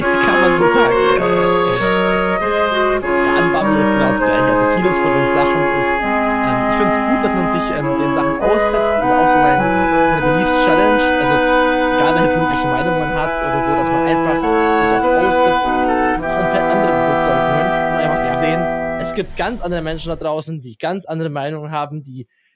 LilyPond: <<
  \new Staff \with { instrumentName = "flute" } { \time 4/4 \tempo 4 = 100 cis''2. dis''4~ | dis''4 cis''2 c''4 | cis''2 dis''2~ | dis''4 cis''4 dis''8 e''8 fis''4 |
gis''4 fis''2.~ | fis''2 gis''2 | fis''2. e''4~ | e''1 | }
  \new Staff \with { instrumentName = "oboe" } { \time 4/4 gis'4 ais'8 c''8 cis''2 | c''4 gis'4 ais'4 gis'4~ | gis'1~ | gis'2 b'2~ |
b'1~ | b'1 | cis''4 b'4. a'8 g'4~ | g'1 | }
  \new Staff \with { instrumentName = "clarinet" } { \time 4/4 f'4. fis'8 gis'4 ais'4 | gis'8 fis'8 f'4 dis'2 | f'2 c'2~ | c'4 e'4 gis'4 dis'4 |
e'4 dis'2.~ | dis'2 e'2~ | e'2 dis'4 b4~ | b1 | }
  \new Staff \with { instrumentName = "bassoon" } { \time 4/4 cis'8 c'8 ais4 f4 fis4 | gis4 cis4 g4 gis4 | cis2 gis2~ | gis4 cis4 gis4 b4 |
fis8 e8 b2.~ | b2 e'4 e4 | a4 b4 b,4 e4~ | e1 | }
>>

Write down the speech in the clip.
kann man so sagen, ja, safe, ja. safe, safe. Ja, Unbubble ist genau das gleiche. Also vieles von den Sachen ist ähm, ich finde es gut, dass man sich ähm, den Sachen aussetzt, also auch so sein, ja. seine Beliefs challenged, also egal welche politische ja. Meinung man hat oder so, dass man einfach sich auch aussetzt, komplett anderen Überzeugungen, um einfach ja. zu sehen, es gibt ganz andere Menschen da draußen, die ganz andere Meinungen haben, die,